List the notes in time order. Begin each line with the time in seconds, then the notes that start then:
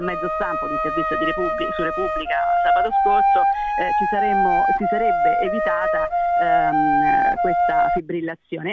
0.00 D#5
2.24 F5
2.89 G5
3.52 G#5
4.15 G5
4.80 F5
5.44 D#5
6.09 F5
6.71 G5
7.35 F5